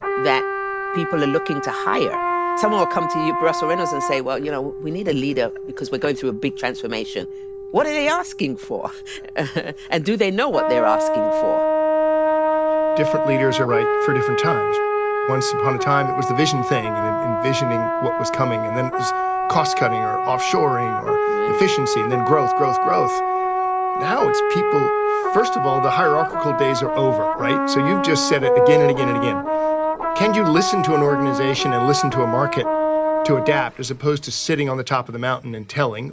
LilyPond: \new Staff \with { instrumentName = "trombone" } { \time 4/4 \tempo 4 = 57 g'2 f'2 | g'1~ | g'2 dis'2~ | dis'4 gis'2 fis'4 |
e'2 fis'2 | gis'4 fis'2 gis'4 | fis'4 e'8 dis'8 cis'4 b8 cis'8 | dis'8 e'8 fis'8 cis'8 fis'8 e'8 dis'4 | }